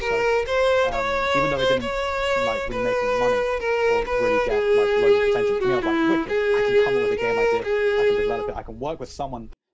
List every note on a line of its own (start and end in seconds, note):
0.00 0.45 A#4
0.46 0.91 C5
0.92 1.57 C#5
1.57 1.79 C5
1.80 2.70 C#5
2.71 3.59 B4
3.59 4.04 A#4
4.06 4.49 B4
4.49 5.60 G#4
5.60 5.82 F#4
5.82 6.26 E4
6.28 7.17 G#4
7.17 7.62 A#4
7.63 8.53 G#4